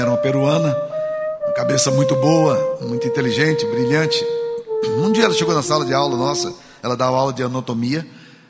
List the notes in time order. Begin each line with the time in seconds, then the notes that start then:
0.00 D5
0.90 D#5
1.40 D5
1.85 C5
2.80 A#4
4.66 A4
5.63 F4